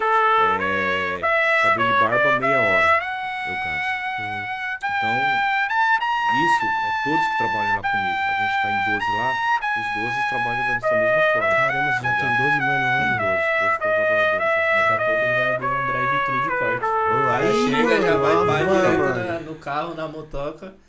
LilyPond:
\new Staff \with { instrumentName = "trumpet" } { \time 4/4 \tempo 4 = 100 a'4 cis''4 e''4 cis''8 d''8 | e''4 fis''2. | g''4. a''8 ais''4 a''4~ | a''4 g''2 ais''4 |
gis''2 dis''4 e''8 fis''8 | gis''4 fis''4 e''4 dis''4 | e''4 dis''4 cis''4. b'8 | a'4 gis'8 a'16 b'16 gis'4 fis'4 | }